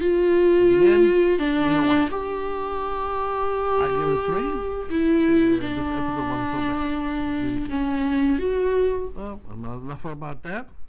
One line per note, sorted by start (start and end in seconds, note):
0.00 1.39 F4
1.39 2.08 D4
2.10 4.89 G4
4.90 5.59 E4
5.60 7.69 D4
7.69 8.38 C#4
8.38 9.08 F#4